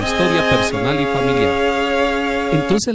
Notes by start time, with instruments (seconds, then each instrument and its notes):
0.00 cello C4, viola G#4, violin D#5 G#5
0.70 cello C#4, violin C#5 F5